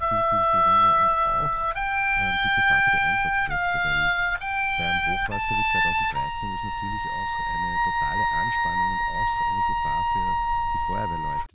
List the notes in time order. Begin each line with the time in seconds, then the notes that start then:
0.00 E5
1.75 G5
3.49 F5
4.40 G5
5.31 A5
6.14 A#5